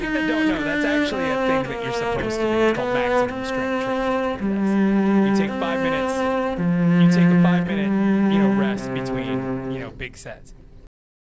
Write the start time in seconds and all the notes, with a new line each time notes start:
0.00 D#4
0.57 D4
1.10 C4
1.65 A#3
2.21 A3
2.75 B3
3.29 C4
4.39 G3
5.48 C4
6.57 F3
7.68 G3
8.75 C3